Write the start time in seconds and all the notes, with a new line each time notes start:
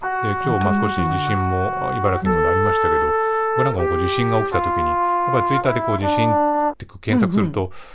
0.02 F#4
2.25 A4
3.77 G4
4.52 F4
5.64 E4
6.01 D4